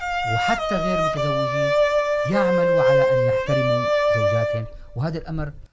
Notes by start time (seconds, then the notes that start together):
0.00 F5
0.58 D#5
1.16 D5
2.32 C5
3.47 D5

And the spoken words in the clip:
وحتى غير متزوجين يعملوا على ان يحترموا زوجاتهم وهذا الامر